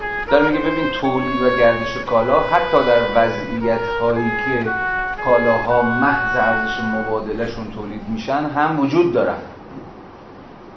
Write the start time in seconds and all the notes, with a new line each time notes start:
0.00 G#4
0.27 A#4
0.51 C5
1.03 C#5
2.06 B4
3.60 A#4
4.14 G#4
4.65 F#4
5.16 G#4
5.69 F#4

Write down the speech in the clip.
داره میگه ببین تولید و گردش کالا حتی در وضعیت هایی که کالاها محض ارزش مبادلهشون تولید میشن هم وجود دارن.